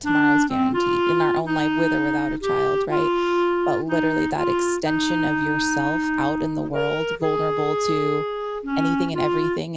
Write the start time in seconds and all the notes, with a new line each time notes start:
0.03 D4
0.48 C4
0.72 F4
1.43 D#4
2.40 G4
2.88 F4
3.85 D#4
4.35 F4
4.82 D#4
6.71 A#4
7.20 G#4
8.63 C#4
9.12 F4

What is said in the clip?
tomorrow's guaranteed in our own life with or without a child right? But literally that extension of yourself out in the world vulnerable to anything and everything